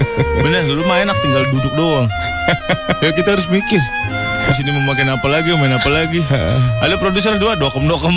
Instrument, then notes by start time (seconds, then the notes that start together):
violin
0.00 A#4
0.77 C5
1.03 C#5
1.55 D#5
2.09 F5
2.60 D#5
3.59 G#5
4.09 F5
4.61 G5
5.11 F5
6.15 D#5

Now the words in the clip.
bener, lu mah enak tinggal duduk doang. ya kita harus mikir. Di sini mau makan apa lagi, mau main apa lagi. Ada produser dua, dokem dokem